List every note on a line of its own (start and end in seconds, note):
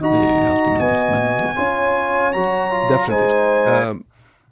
0.00 0.77 D#4
0.00 1.55 F#4
0.00 1.54 D#5
0.00 0.79 A#5
0.79 1.56 B3
0.79 2.32 G#5
1.55 2.34 C#4
1.55 2.32 F4
1.55 3.08 C#5
2.32 3.11 F#3
2.32 2.70 F#4
2.32 3.09 A#5
2.70 3.09 F4
3.08 3.84 G#3
3.08 3.84 D#4
3.08 3.84 C5
3.08 3.84 G#5